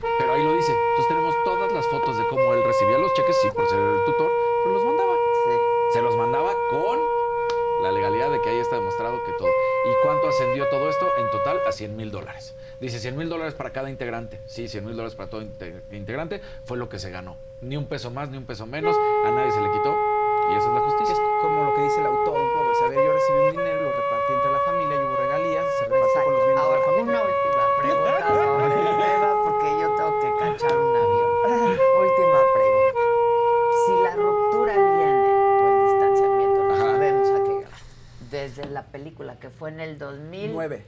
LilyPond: \new Staff \with { instrumentName = "saxophone" } { \time 4/4 \tempo 4 = 51 ais'2 c''4 ais'4~ | ais'1 | c''4 cis''4 c''2~ | c''1 |
gis'2. ais'8 c''8 | cis''2 c''4 cis''4 | gis'2 ais'4 c''4 | ais'4 gis'8 g'2~ g'8 | }